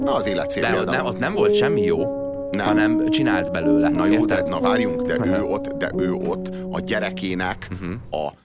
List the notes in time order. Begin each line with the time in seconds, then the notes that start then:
0.00 C#4
0.66 F#3
1.33 G#3
1.97 C#4
2.66 D#4
3.30 C#4
3.61 D4
3.94 D#4
4.30 C#4
4.60 B3
5.25 C#4
5.93 F#3